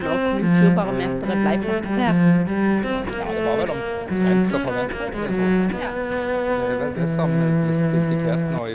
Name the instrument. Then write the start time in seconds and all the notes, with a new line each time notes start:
cello
0.01 C4
0.41 F3
0.82 C3
1.24 G3
1.63 A3
1.84 G3
2.05 F3
2.46 G3
2.83 C4
3.09 A#3
3.26 A3
3.67 A#3
4.09 F#3
4.50 C#4
4.68 B3
4.91 A#3
5.12 G#3
5.28 F#3
5.72 B3
6.96 E3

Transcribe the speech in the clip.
når konjunkturbarometeret ble presentert. Ja, det var vel omtrent som forventa, vil jeg tro. Ja. Det er vel det som er blitt indikert nå